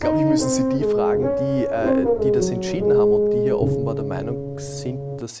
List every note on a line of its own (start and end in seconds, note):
0.02 0.40 D#4
0.40 0.80 C4
0.80 1.20 G#3
1.21 1.81 C#4
1.84 2.04 C4
2.04 2.17 A#3
2.17 2.37 G#3
2.39 2.79 F#3
2.79 3.59 G#3
3.61 5.21 C#3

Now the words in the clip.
glaube ich müssen Sie die fragen, die, äh, die das entschieden haben und die hier offenbar der Meinung sind, dass